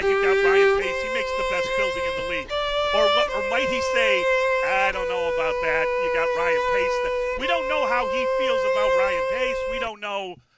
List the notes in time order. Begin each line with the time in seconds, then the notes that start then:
0.01 G4
0.81 C5
2.49 D5
3.28 C5
4.92 B4
7.40 C5